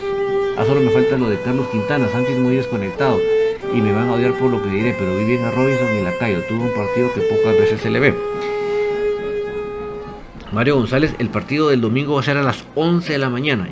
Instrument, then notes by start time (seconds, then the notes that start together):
violin
0.00 G4
0.57 A4
1.19 B4
2.96 A4
3.61 G4
4.78 C5
6.59 B4
7.18 A4
7.79 G#4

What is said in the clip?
Ah, solo me falta lo de Carlos Quintana, Santis muy desconectado. Y me van a odiar por lo que diré, pero vi bien a Robinson y Lacayo. Tuvo un partido que pocas veces se le ve. Mario González, el partido del domingo va a ser a las 11 de la mañana.